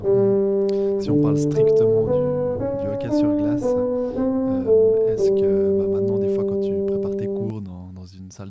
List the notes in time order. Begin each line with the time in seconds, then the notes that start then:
0.02 G3
1.06 D3
1.54 A3
2.07 B3
2.59 C#4
3.08 D4
3.61 B3
4.15 C4
4.65 A3
5.17 G3